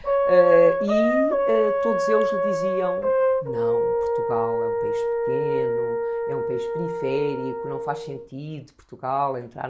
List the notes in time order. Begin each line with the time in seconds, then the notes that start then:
0.04 C#5
0.88 D#5
1.31 C#5
3.03 C5
3.45 A#4